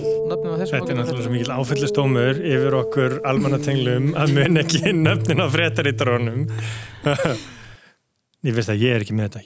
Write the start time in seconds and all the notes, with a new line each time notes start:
0.00 A3
0.81 B3
1.67 G#3
2.50 A3
3.38 D3
4.19 E3
5.03 A2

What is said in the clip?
nöfnin á þessum? Þetta er náttúrulega svo mikil áfællistómur yfir okkur almannatenglum að mun ekki nöfnin á fréttarítarónum. Ég veist að ég er ekki með þetta.